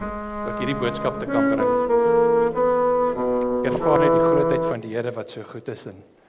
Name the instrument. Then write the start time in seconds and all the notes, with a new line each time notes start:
bassoon
0.00 G#3
1.26 C#4
1.57 B3
1.88 A#3
2.54 B3
3.14 B2
3.79 E3